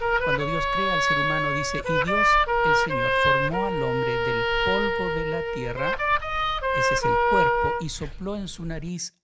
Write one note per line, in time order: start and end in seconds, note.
0.00 0.20 A#4
0.20 0.38 B4
0.38 1.83 C#5
1.84 2.05 B4
2.06 2.47 D5
2.47 2.88 A#4
2.89 3.51 C5
3.52 5.75 A#4
5.75 5.96 C5
5.98 6.19 D5
6.21 6.62 D#5
6.62 7.01 C5
7.01 7.84 A#4